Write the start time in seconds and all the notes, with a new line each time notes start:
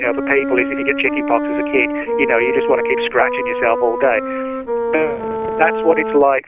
0.00 C#4
1.04 D4
2.05 A#3
3.12 B3
4.12 C4
4.66 A#3
5.17 A3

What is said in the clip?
know, for people is if you get chickenpox as a kid, you know, you just want to keep scratching yourself all day. But that's what it's like